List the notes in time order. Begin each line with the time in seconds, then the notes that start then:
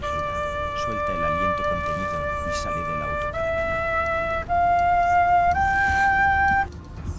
0.01 D5
3.32 E5
4.47 F5
5.53 G5